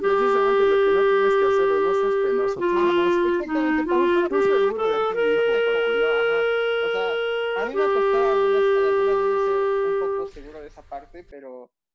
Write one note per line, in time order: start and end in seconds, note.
0.00 2.57 G4
2.58 3.43 F4
3.44 3.85 D#4
3.85 4.28 F4
4.29 4.72 G4
4.75 5.14 A4
5.14 7.71 A#4
7.73 10.30 G4